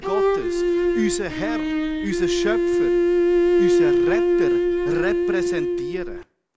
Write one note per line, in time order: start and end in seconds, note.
0.02 0.41 G4
0.41 1.26 F4
1.29 2.10 D#4
2.10 6.22 F4